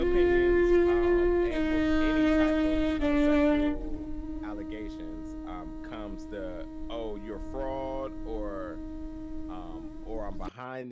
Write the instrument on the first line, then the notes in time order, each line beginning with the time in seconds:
viola
0.00 F4
1.50 D#4
2.99 D4
3.74 D#4